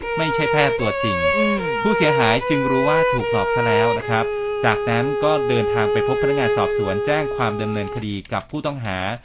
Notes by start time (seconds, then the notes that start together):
0.01 A#4
0.78 C#5
1.58 A#4
2.39 B4
3.19 A#4
4.01 G#4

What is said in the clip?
ไม่ใช่แพทย์ตัวจริงอืมผู้เสียหายจึงรู้ว่าถูกหลอกซะแล้วนะครับจากนั้นก็เดินทางไปพบพนักงานสอบสวนแจ้งความดำเนินคดีกับผู้ต้องหา